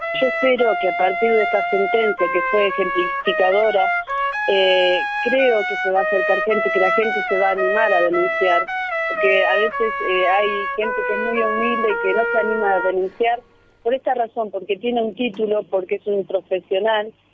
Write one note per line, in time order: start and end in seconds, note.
0.00 0.54 E5
0.57 2.18 F5
2.18 2.68 C5
2.68 3.22 C#5
3.24 3.51 D#5
3.51 3.63 F5
3.63 3.76 F#5
3.77 4.04 F5
4.07 4.32 C#5
4.32 5.38 G#5
5.38 5.92 F#5
5.94 6.48 D#5
6.49 7.02 E5
7.02 7.28 F#5
7.28 7.55 E5
7.57 8.11 D#5
8.12 8.66 E5
8.67 8.91 F#5
8.91 9.16 E5
9.16 9.70 D#5
9.71 10.80 C#5
10.82 11.34 B4
11.34 11.88 C#5
11.88 12.96 A#4